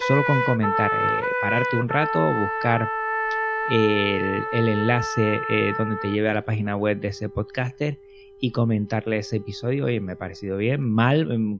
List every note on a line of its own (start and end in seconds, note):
0.00 0.59 B4
0.62 1.21 A4
1.21 1.83 B4
1.89 6.20 A4
6.20 10.83 G4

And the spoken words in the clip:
Solo con comentar, eh, pararte un rato, buscar el, enlace eh, donde te lleve a la página web de ese podcaster y comentarle ese episodio. Oye, me ha parecido bien, mal,